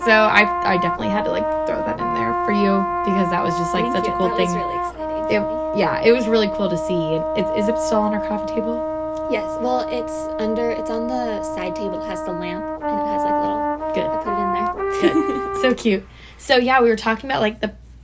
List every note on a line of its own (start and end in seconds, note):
0.00 0.98 F4
1.00 1.98 D#4
1.98 4.93 F4
4.94 12.80 D#4
12.80 13.78 D4
13.78 14.25 D#4
14.25 14.74 F4
14.78 15.76 G4